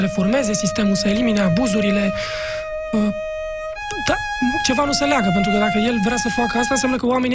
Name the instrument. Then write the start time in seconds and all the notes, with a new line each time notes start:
violin
0.00 D#5
3.75 G#5
4.84 F5
5.90 G#5